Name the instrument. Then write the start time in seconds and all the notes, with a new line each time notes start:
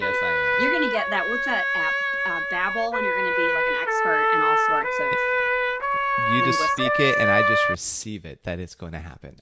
trumpet
0.00 B4
0.96 C#5
2.92 B4
3.86 A4
4.83 B4
5.81 C#5
6.78 D5